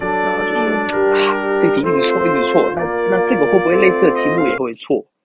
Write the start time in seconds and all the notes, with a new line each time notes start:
0.00 F#3 D4 A4 D5
0.91 G3 G4 A#4
1.81 A3 C4 F4 C5
2.77 A#3 D5
3.68 A3 C4
4.15 D#5
4.37 F5